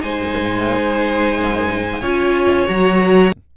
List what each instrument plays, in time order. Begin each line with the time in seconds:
0.00 cello G#3, viola D#4, violin C5 G#5
2.01 cello C#4, viola F4, violin C#5
2.66 cello F#3, viola F#4, violin A#5